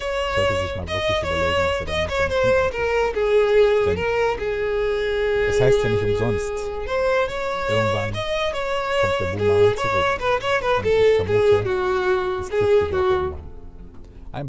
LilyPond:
\new Staff \with { instrumentName = "violin" } { \time 4/4 \tempo 4 = 144 cis''2 dis''4 cis''4~ | cis''8 dis''8 cis''8 c''4 ais'4 gis'8~ | gis'4. ais'4 gis'4.~ | gis'1~ |
gis'8 c''4 cis''2 dis''8~ | dis''8 cis''2 gis'4 cis''8~ | cis''8 b'8 cis''8 b'8 a'4 gis'4 | fis'2 gis'4 fis'4 | }